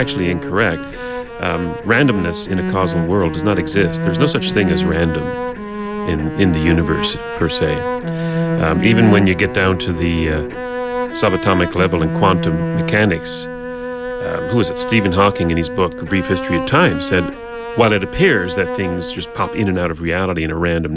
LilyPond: \new Staff \with { instrumentName = "cello" } { \time 4/4 \tempo 4 = 97 cis4 cis'8 b8 ais4 gis4 | fis8 e8 dis4 e4 fis4 | b4 gis4 dis4 gis8 ais8 | b4 e4 fis4 b,4~ |
b,4 b4 e'4 e4~ | e4 b2.~ | b2 c'4 cis'4 | ais4 b2 ais4 | }